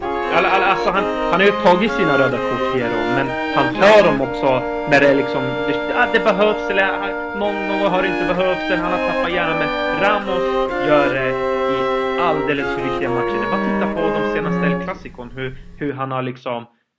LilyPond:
<<
  \new Staff \with { instrumentName = "oboe" } { \time 4/4 \tempo 4 = 129 cis''2 dis''2 | f''4 dis''4 f''4 g''4 | gis''4 f''2.~ | f''1 |
g''4 gis''4 g''4 gis''4 | g''2 dis''4 f''4 | e''2. f''8 dis''8 | cis''2 c''4 cis''4 | }
  \new Staff \with { instrumentName = "saxophone" } { \time 4/4 gis'4 ais'4 gis'8 ais'8 c''4 | cis''4 c''4 ais'2 | c''4 ais'2.~ | ais'1~ |
ais'2. c''4 | d''2 c''4. b'8 | c''2~ c''8 ais'8 gis'4 | ais'2 gis'2 | }
  \new Staff \with { instrumentName = "horn" } { \time 4/4 f'2 dis'4 gis'4~ | gis'4. g'8 f'4 dis'8 d'8 | dis'4 d'2.~ | d'1 |
dis'4 f'4 dis'2 | d'2 g'4 f'4 | g'2. f'4~ | f'4 dis'2 cis'4 | }
  \new Staff \with { instrumentName = "cello" } { \time 4/4 cis'8 c'8 ais4 c'4 gis4 | cis'4 c'4 d'4 dis'4 | gis4 ais2.~ | ais1 |
dis'4 d'4 dis'4 c'4 | b2 c'4 d'4 | c'2. cis'8 c'8 | ais8 gis8 g4 gis4 f4 | }
>>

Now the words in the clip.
Alltså han, han har ju tagit sina röda kort, Hero, men han tar ja. dem också när det är liksom... Det, det behövs eller någon, någon gång har det inte behövts eller han har tappat hjärnan. Men Ramos gör det i alldeles för viktiga matcher. Det är bara att titta på de senaste El Clasicon, hur, hur han har liksom